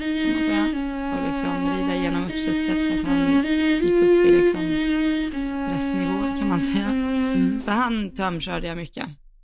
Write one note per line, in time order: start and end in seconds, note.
0.00 0.72 D#4
0.72 2.24 C#4
2.29 3.04 D#4
3.05 3.43 C#4
3.43 3.80 D#4
3.80 4.54 F4
4.54 5.30 D#4
5.32 6.84 C#4
6.84 7.59 C4